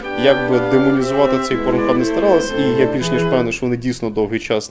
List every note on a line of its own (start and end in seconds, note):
0.00 0.99 B3
0.00 1.00 D4
0.00 1.50 G4
0.00 0.51 G5
0.51 1.00 F5
1.00 1.49 C4
1.00 1.50 C4
1.00 1.74 E5
1.49 1.96 G#3
1.49 2.02 B3
1.49 2.49 E4
1.77 1.99 D5
1.96 2.46 A3
1.96 2.26 A3
1.96 2.98 C5
2.26 2.49 B3
2.47 2.97 A2
2.47 2.73 C4
2.47 2.99 A4
2.77 3.00 D4
2.99 3.49 E3
2.99 3.50 E4
2.99 3.50 G#4
2.99 3.48 B4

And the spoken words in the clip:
якби демонізувати цей порнхаб не старалась, і я більш ніж певний, що вони дійсно довгий час